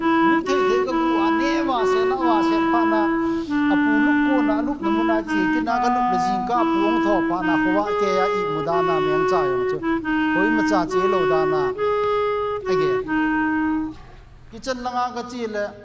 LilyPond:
\new Staff \with { instrumentName = "clarinet" } { \time 4/4 \tempo 4 = 138 e'4 fis'4 e'2 | fis'4 e'2. | d'2. e'4 | dis'4 b2 e'4~ |
e'4 dis'4 gis'2 | fis'2~ fis'8 e'8 dis'4~ | dis'4 fis'2 gis'4~ | gis'4 fis'4 dis'2 | }